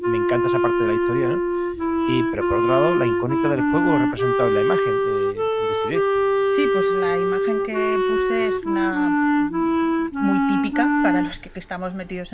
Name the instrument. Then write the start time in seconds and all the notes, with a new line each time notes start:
clarinet
0.00 F4
1.76 E4
2.37 F4
3.25 E4
3.54 D4
4.16 G4
5.34 A4
5.92 G4
7.71 F#4
8.62 E4
8.91 D4
9.49 E4
10.10 C#4
10.70 D4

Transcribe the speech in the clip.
me encanta esa parte de la historia, ¿no? Y, pero por otro lado, la incógnita del juego representado en la imagen, eh, deciré. Sí, pues la imagen que puse es una muy típica para los que, estamos metidos